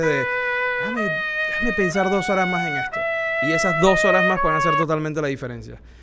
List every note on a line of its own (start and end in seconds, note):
0.01 0.96 B4
0.96 1.93 D#5
1.94 2.90 F#5
2.92 3.86 E5
3.86 4.34 D#5
4.35 4.83 C#5